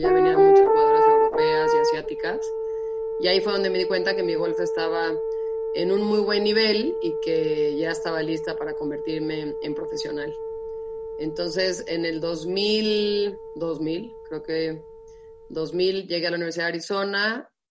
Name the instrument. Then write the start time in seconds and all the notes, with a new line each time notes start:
horn
0.03 F#4
0.35 G4
0.66 A4
1.34 A#4
2.03 A4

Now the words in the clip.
ya venían muchas jugadoras europeas y asiáticas. Y ahí fue donde me di cuenta que mi golf estaba en un muy buen nivel y que ya estaba lista para convertirme en profesional. Entonces, en el 2000, 2000, creo que 2000 llegué a la Universidad de Arizona,